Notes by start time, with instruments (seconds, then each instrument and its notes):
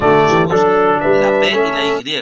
0.00 tuba D3, trombone A3, horn F#4, trumpet D5
0.27 tuba E3, horn G4
0.49 tuba F#3, trombone D4, horn A4, trumpet A4
1.00 tuba G3, horn B4, trumpet E5
1.52 tuba A3, trombone C#4, horn A4